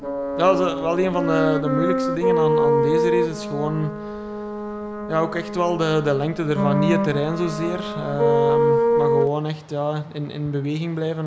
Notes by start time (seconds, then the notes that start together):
0.00 C#3
1.11 C#4
1.63 C4
2.20 A#3
3.27 G#3
6.54 G3
7.09 G#3
8.17 A#3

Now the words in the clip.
dat is wel een van de, de moeilijkste dingen aan, aan deze race. Is gewoon ja, ook echt wel de, de lengte ervan. Niet het terrein zozeer, ehm, maar gewoon echt ja, in, in beweging blijven.